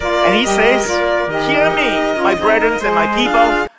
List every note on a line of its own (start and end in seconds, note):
0.00 0.45 A#3
0.00 0.43 F4
0.00 2.34 A#4
0.00 0.41 D5
0.42 0.62 G3
0.42 0.85 G4
0.42 0.85 D#5
0.62 0.84 G#3
0.85 1.27 A#3
0.85 1.28 F4
0.85 1.30 D5
1.27 1.70 D#3
1.27 2.15 G4
1.27 3.24 D#5
1.73 2.16 D#4
2.15 2.37 C#4
2.15 2.36 F4
2.37 2.61 C4
2.37 2.81 D#4
2.37 2.60 G#4
2.60 2.80 A#3
2.60 2.80 A#4
2.80 3.22 G#3
2.80 3.67 G#4
2.80 3.23 C5
3.22 3.66 D4
3.22 3.67 F4
3.22 3.67 F5